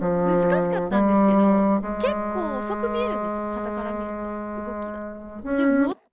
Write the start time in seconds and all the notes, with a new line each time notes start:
0.00 F3
0.90 G3
1.81 G#3
5.43 C#4